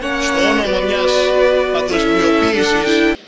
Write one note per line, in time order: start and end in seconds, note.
0.00 0.63 A#3
0.00 0.63 C#4
0.00 0.64 C#5
0.00 0.64 F#5
0.63 1.89 B3
0.63 1.90 F#4
0.63 1.89 B4
0.63 1.91 D5
1.89 2.52 C#4
1.89 2.53 E4
1.89 3.15 A4
1.89 2.55 E5
2.52 3.15 D4
2.52 2.86 D4
2.52 2.83 F#5
2.83 3.15 E4
2.83 3.15 G5